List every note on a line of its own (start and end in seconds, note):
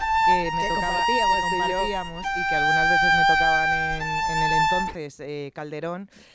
0.00 0.44 A5
0.44 2.23 A#5
2.23 3.99 G5
3.99 4.89 A5